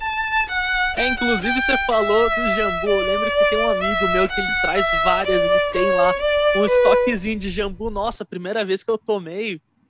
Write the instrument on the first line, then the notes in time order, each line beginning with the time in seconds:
violin
0.00 A5
0.48 F#5
0.96 G5
1.17 F#5
1.42 G5
1.91 E5
2.86 D5
3.81 E5
4.29 F#5
4.74 E5
5.24 D5
5.73 C#5
6.19 D5
6.67 B4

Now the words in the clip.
É, inclusive você falou do jambu. Eu lembro que tem um amigo meu que ele traz várias, ele tem lá um estoquezinho de jambu. Nossa, primeira vez que eu tomei,